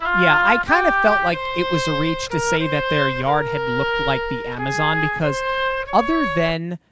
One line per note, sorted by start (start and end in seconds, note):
0.00 0.64 F4
0.66 1.32 G4
1.32 2.29 C5
2.30 2.59 A#4
2.59 3.24 C5
3.26 4.57 A#4
4.57 5.22 G#4
5.22 5.86 C5
5.86 6.51 C#5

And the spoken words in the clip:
Yeah, I kind of felt like it was a reach to say that their yard had looked like the Amazon because, other than